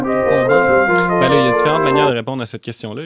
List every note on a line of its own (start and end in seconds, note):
0.00 0.21 C4
0.00 0.45 G4
0.00 0.87 C5
0.06 0.48 D#5
0.24 0.45 A#3
0.45 0.66 A3
0.45 0.88 C4
0.45 1.08 F5
0.67 0.87 G3
0.87 1.28 F3
0.87 1.71 F4
0.87 1.08 A#4
1.08 1.26 A4
1.08 1.28 D#5
1.26 2.11 A#3
1.26 1.47 A#4
1.26 1.67 D5
1.51 1.72 A4
1.67 1.91 E4
1.67 2.11 G4
1.67 2.09 C5
1.91 2.11 D4